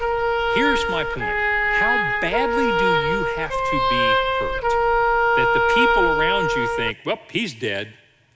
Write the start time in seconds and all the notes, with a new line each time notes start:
0.00 A#4
1.19 G#4
2.31 A#4
3.50 C5
4.62 A#4